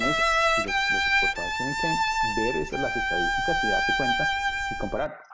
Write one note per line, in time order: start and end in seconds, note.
0.00 0.66 E5
0.67 1.34 G5
1.35 2.70 A5
2.72 5.06 G5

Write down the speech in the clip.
mesa y los, los exportadores tienen que ver esas las estadísticas y darse cuenta y comparar.